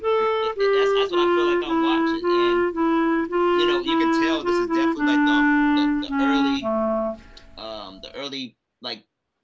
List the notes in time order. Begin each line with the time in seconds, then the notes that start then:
0.00 A4
0.56 G4
1.09 F4
1.65 E4
2.20 F4
2.72 E4
3.29 F4
3.83 E4
4.42 F4
4.67 E4
4.96 D4
6.06 C#4
6.60 A3